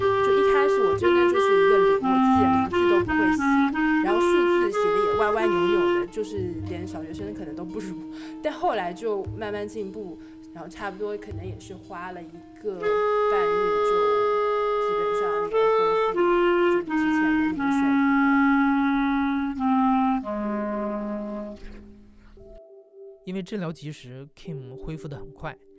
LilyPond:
\new Staff \with { instrumentName = "clarinet" } { \time 4/4 \tempo 4 = 89 g'4. f'8 g'4 c'4 | f'8 dis'8 cis'8 dis'8 f'4 gis'4 | f'4 dis'2.~ | dis'1~ |
dis'2. gis'4~ | gis'2. a'4 | f'4 dis'4 cis'2~ | cis'4 c'4 gis2 | }